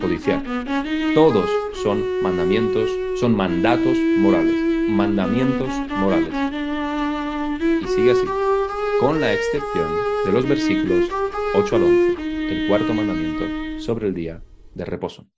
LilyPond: \new Staff \with { instrumentName = "viola" } { \time 4/4 \tempo 4 = 138 dis'8 cis'8 b8 cis'8 dis'4 gis'4 | fis'1 | e'1 | b4 cis'8 d'8 e'8 cis'8 d'4~ |
d'4. e'8 fis'4 g'4 | gis'4 ais'4 gis'2 | dis'4 f'8 g'8 gis'4 f'4 | dis'1 | }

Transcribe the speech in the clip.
codiciar. Todos son mandamientos, son mandatos morales, mandamientos morales. Y sigue así, con la excepción de los versículos 8 al 11 el cuarto mandamiento sobre el día de reposo.